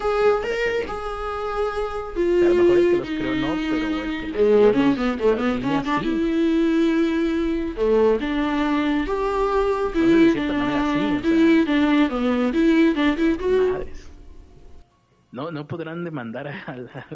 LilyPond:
\new Staff \with { instrumentName = "viola" } { \time 4/4 \tempo 4 = 139 gis'4 ais'4 gis'2~ | gis'4 f'2 dis'4~ | dis'2 gis4 cis'8 b8 | a8 b8 cis'8 d'8 e'2~ |
e'2 a4 d'4~ | d'4 g'2 e'4 | d'2 e'4 d'4 | b4 e'4 d'8 e'8 fis'4 | }